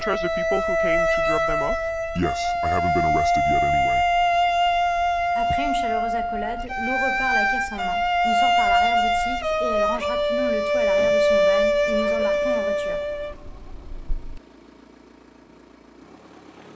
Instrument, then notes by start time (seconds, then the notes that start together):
violin
0.00 E5
2.21 F5
6.68 G5
7.77 F5
9.41 D#5
9.99 D5